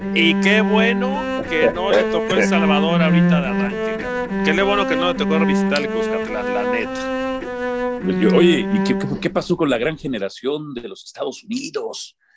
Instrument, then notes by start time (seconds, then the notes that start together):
cello
0.00 G3
1.14 C4
1.46 B3
1.75 A3
2.31 G3
2.86 F3
3.44 G3
3.70 A3
4.02 B3
4.28 G3
4.59 C4
5.15 G3
5.71 A3
6.27 B3
6.83 C4
7.43 B3
8.02 F#3
8.57 G3